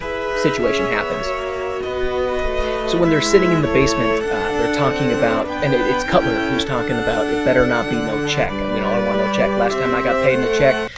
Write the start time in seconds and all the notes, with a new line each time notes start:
0.00 E4 G#4 B4 E5
0.32 D#4
0.61 C#4 C#5
0.93 B3
1.19 A#3 F#4
1.82 B3 B4 D#5
2.42 A3
3.03 G#3 E4 E5
3.61 A3 A4 C#5
4.20 D4 F#5
4.86 C4
5.43 B3 B4 G5
6.06 C#4 E4 A4
6.66 D4 F#5
7.90 D3
8.47 G3 B4 D5
9.09 G4
9.69 C4 C5 E5
10.29 A3 A4 F#5